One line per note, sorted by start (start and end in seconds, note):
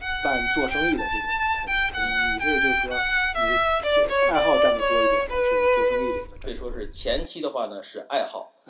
0.00 0.70 F#5
0.70 0.94 G5
0.97 1.66 A5
1.66 1.90 G5
1.93 2.38 F#5
2.38 2.86 G5
2.90 3.34 F#5
3.34 3.82 E5
3.83 4.07 D5
4.09 4.33 C#5
4.34 4.78 D5
4.78 5.26 C#5
5.29 6.25 B4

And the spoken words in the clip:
半做生意的这种。态度，你你是就是说你是这爱好占的多一点，还是做生意这个？可以说是前期的话呢是爱好，